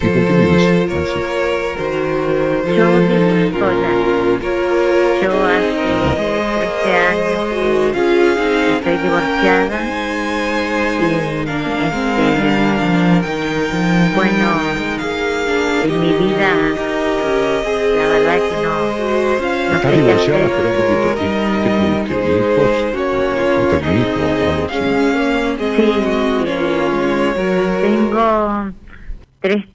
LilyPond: <<
  \new Staff \with { instrumentName = "violin" } { \time 4/4 \tempo 4 = 68 c''4 cis''4 c''2 | ais'4 cis''4 dis''2~ | dis''4 f''4 g''4 gis''4~ | gis''4 f''2 g''4~ |
g''4 f''4 dis''2~ | dis''2 f''8 dis''8 cis''4 | dis''4 c''4 cis''4 dis''4 | f''4 dis''4 cis''2 | }
  \new Staff \with { instrumentName = "violin" } { \time 4/4 a'4 ais'2 a'4 | f'4 ais'4 gis'8 ais'8 c''4~ | c''4 gis'4 ais'4 c''4~ | c''4 ais'2.~ |
ais'4 gis'4 g'4 ais'4 | gis'4 c''4. a'8 ais'4~ | ais'4 gis'4 fis'8 f'8 dis'4 | cis'4 gis'8 fis'8 f'4 ais'4 | }
  \new Staff \with { instrumentName = "viola" } { \time 4/4 f'2 fis'4 f'8 dis'8 | cis'4 f'4 dis'4 gis'4~ | gis'8 fis'8 f'8 dis'8 cis'4 dis'4~ | dis'4 d'8 c'8 d'4 dis'4~ |
dis'4. d'8 dis'4 g'4 | gis'4. fis'8 f'2 | dis'2 cis'4 gis'4 | gis8 ais8 c'4 cis'4 fis'4 | }
  \new Staff \with { instrumentName = "cello" } { \time 4/4 f4 ais4 dis4 f4 | ais,4 ais4 c'4 gis8 ais8 | gis4 cis'8 c'8 ais4 gis4~ | gis4 ais8 gis8 g8 f8 dis8 f8 |
g8 dis16 gis16 ais4 dis4 dis'8 cis'8 | c'4 gis4 cis'8 c'8 ais8 gis8 | g4 gis4 ais4 c'4 | cis'4 gis4 ais8 gis8 fis8 gis8 | }
>>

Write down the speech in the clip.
¿Y con qué vivís, Nancy? Yo vivo sola. Yo hace 13 años que estoy divorciada y este bueno en mi vida eh, la verdad que no, no estás divorciada pero un poquito. ¿y qué tuviste hijos tuviste algún hijo o algo así sí eh, tengo tres